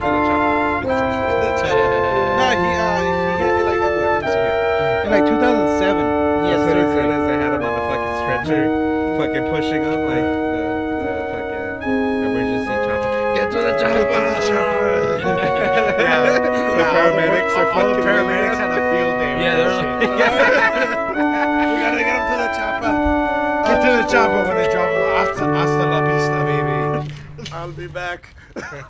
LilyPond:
<<
  \new Staff \with { instrumentName = "trumpet" } { \time 4/4 \tempo 4 = 71 f''4 g''4 a''2~ | a''4 g''4 fis''2~ | fis''4 gis''4 fis''2~ | fis''2 gis''2 |
e''2 fis''4 dis''4 | e''4 dis''2. | e''4 fis''4 a''8 g''8 fis''4 | g''8 fis''8 e''4 d''2 | }
  \new Staff \with { instrumentName = "horn" } { \time 4/4 a'4 c''2.~ | c''8 d''8 e''4 d''2~ | d''2 ais'2~ | ais'2 gis'4 c''4 |
cis''4 b'4 cis''4 b'4~ | b'8 ais'8 b'2. | a'1 | d''8 b'8 cis''4 a'2 | }
  \new Staff \with { instrumentName = "trombone" } { \time 4/4 f'4 e'4 f'4. g'8 | a'4 ais'4 a'2~ | a'4 f'4 dis'2~ | dis'2. gis'4~ |
gis'2 fis'2 | e'4 fis'2. | e'4 d'4 e'4 d'4~ | d'4 a'8 g'8 fis'2 | }
  \new Staff \with { instrumentName = "tuba" } { \time 4/4 d'4 c'8 ais8 a8 g8 f4 | f'4 cis'4 d'2~ | d'4 ais4 dis'2~ | dis'4 cis'4 c'4 gis4 |
cis'4 gis4 ais4 b4 | cis'4 b2. | cis'4 d'4 cis'4 d'8 cis'8 | b8 g8 a4 d2 | }
>>